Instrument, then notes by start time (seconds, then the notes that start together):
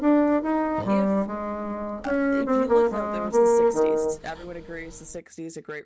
bassoon
0.00 D4
0.42 D#4
0.85 G3
1.26 G#3
2.05 C#4
2.45 C4
2.68 A#3
2.91 G#3
3.31 A#3
3.72 D#3